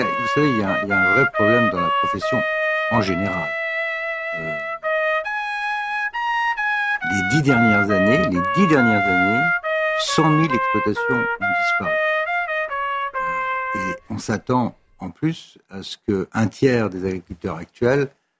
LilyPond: \new Staff \with { instrumentName = "trumpet" } { \time 4/4 \tempo 4 = 137 cis''4. dis''8 f''4 dis''4 | cis''4 dis''2 e''4~ | e''2. dis''4 | gis''2 ais''4 gis''4 |
fis''4 f''4 dis''4 cis''4 | f''2 dis''4 cis''4 | c''4 ais'4 f''4 dis''4 | f''8 dis''8 cis''4 c''2 | }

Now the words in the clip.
vous savez, il y, a, un vrai problème dans la profession en général. Euh, les dix dernières années, les dix dernières années, 100 000 exploitations ont disparu. Euh, et on s'attend en plus à ce qu'un tiers des agriculteurs actuels